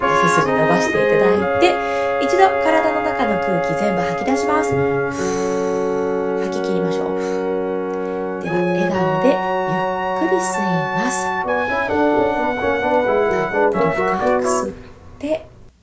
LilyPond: <<
  \new Staff \with { instrumentName = "trumpet" } { \time 4/4 \tempo 4 = 131 cis''4 dis''2 f''4~ | f''1~ | f''2.~ f''16 fis''8.~ | fis''1~ |
fis''2~ fis''8 gis''4 ais''8~ | ais''2. a''4~ | a''4 gis''4 fis''2~ | fis''2 e''4 d''8 cis''8 | }
  \new Staff \with { instrumentName = "horn" } { \time 4/4 gis'2 c''4 cis''4~ | cis''1~ | cis''4~ cis''16 gis'2 a'8.~ | a'2~ a'16 ais'4.~ ais'16~ |
ais'2~ ais'8 cis''4.~ | cis''1~ | cis''4 d''8 e''8 a'4 b'8 cis''8 | b'4 ais'8 b'8 cis''8 ais'8 fis'4 | }
  \new Staff \with { instrumentName = "trombone" } { \time 4/4 f'4 dis'4 gis'2~ | gis'1~ | gis'4~ gis'16 cis'2~ cis'8.~ | cis'1~ |
cis'2~ cis'8 gis'4 fis'8~ | fis'1~ | fis'4. e'8 d'4. cis'8 | d'8 e'4 d'8 cis'8 fis'4 e'8 | }
  \new Staff \with { instrumentName = "tuba" } { \time 4/4 cis'4 c'4 gis4 cis'4~ | cis'1~ | cis'2~ cis'16 cis4 fis8.~ | fis1~ |
fis2~ fis8 f4 fis8~ | fis1~ | fis4 b8 cis'8 d'8 cis'8 b8 ais8 | b8 gis8 fis8 gis8 ais8 fis8 b4 | }
>>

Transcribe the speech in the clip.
背筋伸ばしていただいて一度体の中の空気全部吐き出します。吐き切りましょう。では笑顔でゆっくり吸います。たっぷり深く吸って